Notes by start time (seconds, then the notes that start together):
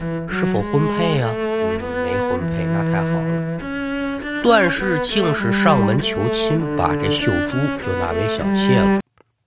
0.00 E3
0.31 F#3
0.59 G#3
1.20 A3
1.80 B3
2.39 E3
3.60 C#4
4.22 D4
4.46 C#4
4.79 B3
5.10 A3
5.38 G3
6.01 A3
6.59 D3
7.19 D4
7.49 C#4
7.82 B3
8.08 A3
8.41 G3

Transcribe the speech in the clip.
是否婚配啊？嗯，没婚配，那太好了。段世庆是上门求亲，把这秀珠就纳为小妾了。